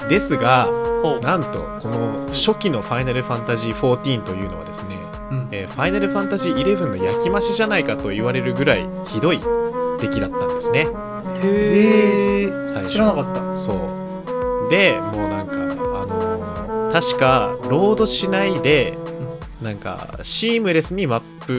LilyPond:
\new Staff \with { instrumentName = "bassoon" } { \time 4/4 \tempo 4 = 99 cis'8 c'8 ais4 gis4 cis4 | gis1~ | gis4. cis'4 c'4 ais8~ | ais8 cis4 fis4. gis8 ais8 |
b8 cis'8 b8 ais8 gis8 fis4 b8~ | b8 cis'4 fis2 b8~ | b8 e'8 dis'8 cis'8 b8 a8 gis8 a8 | b4 b,4 e2 | }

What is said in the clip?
ですが なんとこの初期のファイナルファンタジー14というのはですね、うん。えーファイナルファンタジー11の焼き増しじゃないかと言われるぐらいひどい 出来だったんですね。へえ知らなかった。そう。でもうなんかあのー確かロードしないで、なんかシームレスにマッ